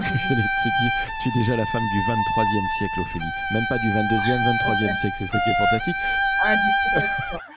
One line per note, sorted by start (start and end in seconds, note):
0.00 1.05 G5
1.07 3.18 A5
3.19 5.30 G5
5.32 5.78 F5
5.78 7.36 G5